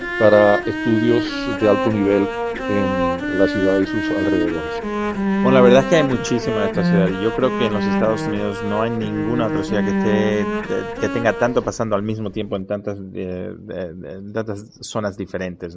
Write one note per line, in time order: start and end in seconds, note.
0.00 0.62 F4
0.62 1.27 D#4
1.28 1.60 C#4
1.60 1.91 C4
1.91 2.55 A#3
2.58 3.19 C4
3.19 3.84 D4
3.84 4.48 D#4
4.50 4.82 A#3
4.82 5.14 G#3
5.15 5.78 G3
5.78 6.10 C4
6.12 6.41 A#3
6.41 6.74 A3
6.74 7.06 F3
7.10 7.40 A#3
7.40 7.72 G#3
7.72 8.04 G3
8.04 8.36 D#3
8.36 9.01 A#3
9.03 9.67 D#3
9.67 10.32 G3
10.32 10.64 G#3
10.65 10.96 A#3
10.96 11.26 C#4
11.26 11.58 A#3